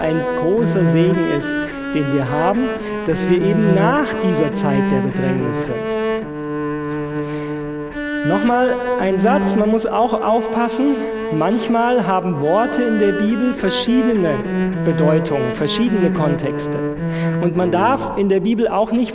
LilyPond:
\new Staff \with { instrumentName = "cello" } { \time 4/4 \tempo 4 = 106 b4 e4 e'8 d'8 cis'4 | b8 a8 gis8 fis8 e4 a4 | g4 fis8 d8 a4 d4~ | d2 d'4 b4 |
g4 a2.~ | a2 d'4. cis'8 | b8 a8 gis8 fis8 e4 a8 gis8 | fis8 e8 d4 e4 a,4 | }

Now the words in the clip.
ein großer Segen ist, den wir haben, dass wir eben nach dieser Zeit der Bedrängnis sind. Nochmal ein Satz, man muss auch aufpassen, manchmal haben Worte in der Bibel verschiedene Bedeutungen, verschiedene Kontexte. Und man darf in der Bibel auch nicht,